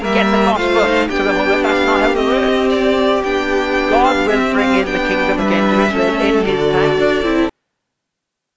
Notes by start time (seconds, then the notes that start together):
0.00 G3 A#3 A#4 E5
0.54 A3 F4 C5 F5
0.84 D#4
1.07 B3 D4 G4 G5
1.63 F5
2.15 C4 D#5
2.69 D5
3.23 B3 D4 G5
4.04 F5
4.28 C4 E5
4.58 F5
4.84 B3 D4 G5
5.37 G3 B4 E5
5.89 A3 C#4 A4
6.43 D3 F#4 D5
6.98 D4
7.22 C4 E4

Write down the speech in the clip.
we get the gospel to the whole. But that's not how it works. God will bring in the kingdom again to Israel in his time.